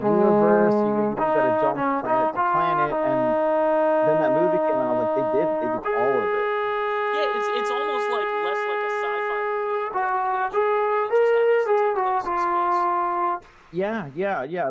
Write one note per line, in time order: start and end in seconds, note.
0.00 1.17 G#3
1.18 1.75 D#4
1.75 2.04 C#4
2.04 2.34 D#4
2.35 2.90 F4
2.90 5.81 D#4
5.84 9.92 G#4
9.93 10.51 F#4
10.53 11.09 G#4
11.09 11.66 A#4
11.66 11.95 G#4
11.95 12.24 F#4
12.25 13.41 F4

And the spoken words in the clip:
universe. You you, you got to jump planet to planet, and then that movie came out. I was like, they did they did all of it. Yeah, it's it's almost like less like a sci-fi movie and more like an action movie that just happens to take place in space. Yeah, yeah, yeah.